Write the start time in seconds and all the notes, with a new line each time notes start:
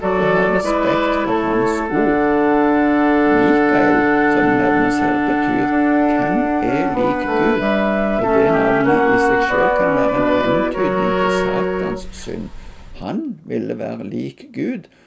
0.00 F#3 F#4 A4 D5
0.62 G#3 E4 B4
1.26 A3 A4 C#5
1.87 D3 D4 F#5
5.69 D4
6.65 C#4
6.92 B3 B4
7.26 A3
7.59 G3 E5
8.21 A3 C#4 A4
8.52 G4
8.83 A#3 F#4 F#5
9.48 B3 D5
9.79 C#4
10.07 B2 D4 B4
10.42 E4
10.73 F#3 F#4 A#4 C#5